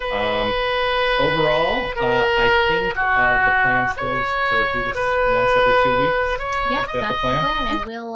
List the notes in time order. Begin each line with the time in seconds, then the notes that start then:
0.00 B4
1.95 A#4
2.95 F#4
3.96 C#5
4.94 B4
6.38 C#5
6.87 D#5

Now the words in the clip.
um, overall, I think the plan still is to do this once every two weeks. Yes, that that's the plan? plan? And we'll